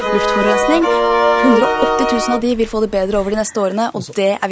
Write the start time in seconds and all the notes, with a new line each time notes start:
0.00 G#3 G#4 B4 D#5
0.45 F#4
0.80 A#3 F4 A#4 D5
1.61 D#3 F#4 D#5